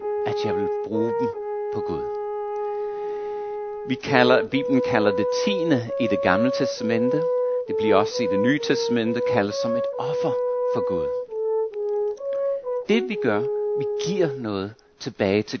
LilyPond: \new Staff \with { instrumentName = "horn" } { \time 4/4 \tempo 4 = 133 gis'2 ais'4 gis'4~ | gis'1~ | gis'4 a'4 b'2~ | b'4 cis''2 b'4~ |
b'4 a'4 b'4 ais'4 | b'4 cis''4 b'2~ | b'4 a'4 gis'4 cis''4 | b'8 fis'8 gis'2. | }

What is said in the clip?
at jeg vil bruge dem på Gud. Vi kalder, Bibelen kalder det tiende i det gamle testamente. Det bliver også i det nye testamente kaldet som et offer for Gud. Det vi gør, vi giver noget tilbage til